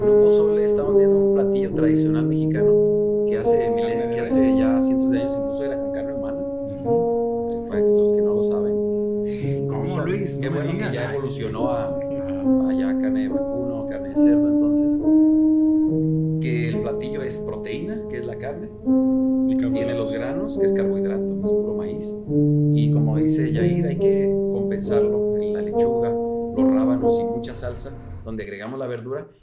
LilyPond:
\new Staff \with { instrumentName = "tuba" } { \time 4/4 \tempo 4 = 70 gis4 g4 dis4 gis4 | ais4 c'4 cis'2 | ais4 gis2 cis4~ | cis4. cis'4 c'4 cis'8~ |
cis'8 d'4 dis'4 dis4 gis8~ | gis2 c'4 cis'4 | g4 gis4 d4 dis8 f8 | g4 gis4 ais4 c'8 ais8 | }